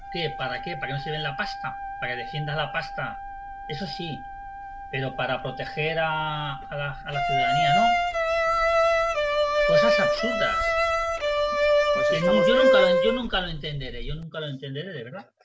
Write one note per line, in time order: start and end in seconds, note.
0.00 7.12 G5
7.13 8.13 F5
8.13 9.14 E5
9.14 10.16 D5
10.17 11.19 E5
11.20 12.21 D5
12.21 13.22 C5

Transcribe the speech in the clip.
¿Qué? ¿Para qué? ¿Para que no se ven la pasta? ¿Para que defiendas la pasta? Eso sí, pero para proteger a, a, la, a la ciudadanía no. Cosas absurdas. Pues yo, nunca lo, yo nunca lo entenderé, yo nunca lo entenderé, de verdad.